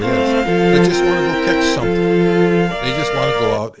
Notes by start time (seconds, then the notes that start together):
0.00 A3 C4 C5 F5
0.45 F3 F4 A4
0.89 C4 A#4 G5
1.32 E4
1.80 F3 F4 A4 F5
2.68 A#3 A#4 D5